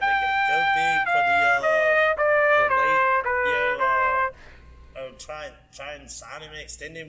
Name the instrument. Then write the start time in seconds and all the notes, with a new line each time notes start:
trumpet
0.00 G5
1.05 F5
1.62 D#5
2.17 D5
2.69 C5
3.24 B4
3.79 C5